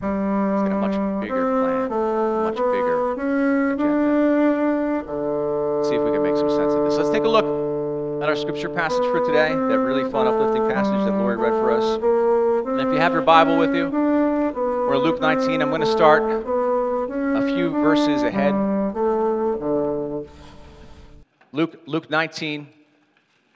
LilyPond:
\new Staff \with { instrumentName = "bassoon" } { \time 4/4 \tempo 4 = 95 g2 c'4 a4 | b4 cis'4 d'2 | d1~ | d2 b4 c'4 |
a4 g4 a4 ais4 | c'4 cis'4 d'4 b4 | c'4 a4 b4 cis'4 | d'4 g4 a4 d4 | }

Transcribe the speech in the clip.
It's got a much bigger plan, a much bigger agenda. See if we can make some sense of this. Let's take a look at our scripture passage for today, that really fun, uplifting passage that Lori read for us. And if you have your Bible with you, we're in Luke 19. I'm going to start a few verses ahead. Luke, Luke 19,